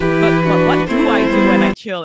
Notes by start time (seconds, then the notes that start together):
0.00 E3 E4 G4 B4
0.43 D4 F#4
0.86 A3 C4 E4 C5
1.29 G3 B3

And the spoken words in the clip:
but but what do I do when I chill?